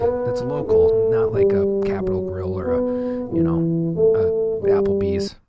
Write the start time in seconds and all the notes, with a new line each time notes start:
0.00 B3
0.67 A3
1.33 G3
1.99 F#3
2.64 B3
3.32 E3
3.95 A3
4.62 G3